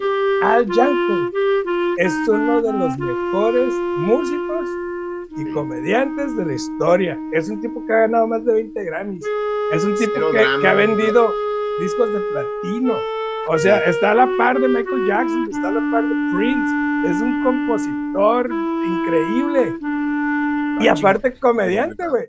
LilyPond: \new Staff \with { instrumentName = "clarinet" } { \time 4/4 \tempo 4 = 91 g'4 f'4 g'8 f'8 dis'8 d'8 | c'8 f'2.~ f'8 | dis'1~ | dis'2 gis'2~ |
gis'2.~ gis'8 a'8~ | a'8 ais'4 fis'8 g'8 fis'8 e'8 d'8~ | d'1 | e'2 d'2 | }